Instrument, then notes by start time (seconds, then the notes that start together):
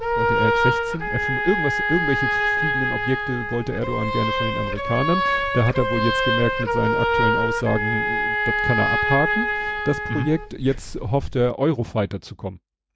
oboe
0.00 A#4
0.99 G#4
3.82 C5
4.76 C#5
5.74 C5
6.65 A#4
7.65 G#4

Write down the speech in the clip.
wollte er F-16, F, irgendwas, irgendwelche fliegenden Objekte wollte Erdogan gerne von den Amerikanern. Da hat er wohl jetzt gemerkt mit seinen aktuellen Aussagen, äh, das kann er abhaken, das Mhm. Projekt. Jetzt hofft er, Eurofighter zu kommen.